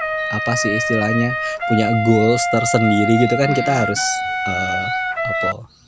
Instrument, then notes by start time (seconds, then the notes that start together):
trumpet
0.00 D#5
1.60 F5
3.95 F#5
5.16 E5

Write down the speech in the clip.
apa sih istilahnya punya goals tersendiri gitu kan kita harus eh, apa